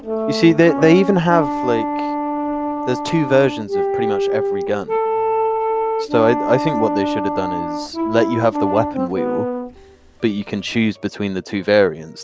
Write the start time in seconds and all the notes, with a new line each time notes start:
0.00 A3
0.60 C#4
1.25 D4
3.64 G4
4.85 A4
6.06 D4
7.90 E4
8.50 D4
8.93 C4
9.11 B3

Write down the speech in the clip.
You see, they they even have like there's two versions of pretty much every gun. So I I think what they should have done is let you have the weapon wheel, but you can choose between the two variants.